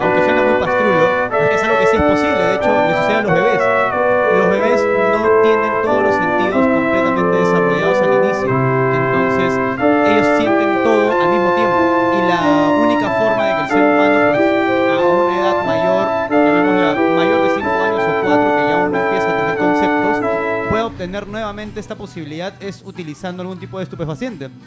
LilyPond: <<
  \new Staff \with { instrumentName = "trumpet" } { \time 4/4 \tempo 4 = 92 b'4 d''4 e''4 fis''4 | g''4 fis''8 e''8 d''4 e''4 | c''4 d''4 e''4 d''4~ | d''4 c''2 f''4 |
g''4 a''2 ais''4 | a''8 g''8 f''4 g''4 a''4~ | a''4 f''8 fis''8 g''4 a''8 g''8 | fis''4 g''4 fis''4 e''4 | }
  \new Staff \with { instrumentName = "horn" } { \time 4/4 fis'4 b'4 d''8 cis''8 d''4~ | d''4 cis''4 b'2 | a'4 g'8 f'8 e'4 a'4 | g'2. d''4~ |
d''8 c''2~ c''8 d''4 | e''4 d''4. c''4 d''8 | e''4 d''8 cis''8 b'4 a'4~ | a'1 | }
  \new Staff \with { instrumentName = "trombone" } { \time 4/4 d'4 fis'4 a'2 | d'8 e'8 fis'2 e'4~ | e'4 d'4 c'2 | b4 e'2 a'4 |
g'4 f'2. | e'4 a'4 g'4 f'4 | e'4 a'4 g'4 e'4 | d'4 e'4 d'4 e'4 | }
  \new Staff \with { instrumentName = "tuba" } { \time 4/4 b2 a4 d'8 cis'8 | b4 ais4 b8 a8 gis4 | a4 b4 c'4 f4 | g4 c4 c'4 d'4 |
e'4 f'4 e'4 d'4 | cis'4 d'4 e'4 f'4 | cis'4 d'4 e'4 cis'4 | d'4 cis'4 d'4 cis'4 | }
>>